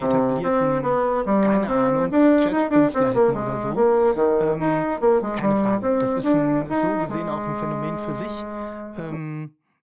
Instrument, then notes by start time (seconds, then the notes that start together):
bassoon
0.00 C3
0.42 C4
0.82 B3
1.25 G3
1.67 C4
2.11 D4
2.51 D#4
2.70 D4
2.94 C4
3.13 A#3
3.33 G#3
3.75 A#3
4.14 D#3
4.59 D#4
5.00 A#3
5.21 G#3
5.40 G3
5.81 C4
6.22 D4
6.69 D#4
7.08 G#3